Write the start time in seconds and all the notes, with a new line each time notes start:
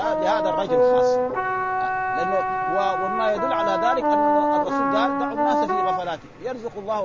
0.00 D#4
0.66 B3
1.35 F#4
3.36 E4
4.00 D4
4.68 C#4
5.34 D4
5.68 F#4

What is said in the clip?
لهذا الرجل خاصه لأنه وما يدل على ذلك أن الرسول قال دعوا الناس في غفلاته يرزق الله